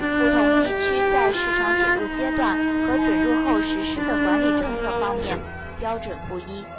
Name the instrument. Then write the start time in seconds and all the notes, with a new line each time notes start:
cello
0.00 D4
0.65 G4
1.33 F4
1.97 D#4
3.98 D4
4.63 A#3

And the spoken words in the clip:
不同地区在市场准入阶段和准入后实施的管理政策方面标准不一，